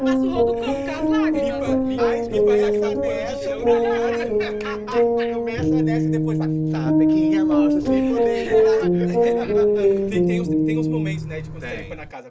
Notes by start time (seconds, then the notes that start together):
0.00 C4
0.36 A#3
0.66 C#4
0.99 D#4
1.33 C#4
1.66 C4
1.97 A#3
2.31 G#3
2.94 C#4
3.63 A#3
4.28 G#3
4.92 A#3
5.57 D#3
6.85 D#4
7.49 D4
7.85 C4
8.16 A#3
8.50 A3
8.81 F3
9.13 A#3
9.48 G#3
9.79 G3
10.14 F3
10.44 D#3